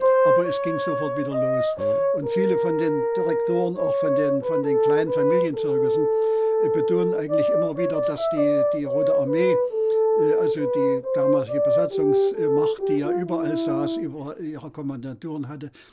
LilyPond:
\new Staff \with { instrumentName = "horn" } { \time 4/4 \tempo 4 = 136 c''4 cis''2 dis''4 | cis''4 ais'2.~ | ais'8 cis''4. b'8 a'4 b'8~ | b'8 a'2.~ a'8~ |
a'8 d''4 cis''8 d''8 e''8 d''4 | cis''4 b'4 a'2 | b'4 c''4 d''4 g'4 | a'4 g'8 f'8 e'2 | }